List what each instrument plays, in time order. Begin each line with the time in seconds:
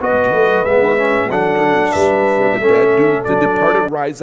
0.00 tuba B3, trombone F#4, horn B4, trumpet D#5
0.32 tuba A3
0.65 tuba G#3, trombone B3, trumpet E5
0.97 trombone C#4
1.29 tuba F#3, trombone D4, horn A4, trumpet F#5
1.91 tuba G3, horn B4, trumpet E5
2.59 tuba A3, trombone C#4, horn A4
3.24 tuba F#3, trombone D4, trumpet D5